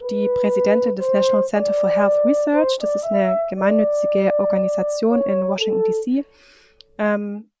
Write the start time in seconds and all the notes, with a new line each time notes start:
0.00 B4
0.98 C5
1.53 D5
2.53 C5
2.80 D5
3.03 E5
3.56 D5
5.08 C#5
5.58 A4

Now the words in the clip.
die Präsidentin des National Center for Health Research. Das ist eine gemeinnützige Organisation in Washington, D.C. Ähm,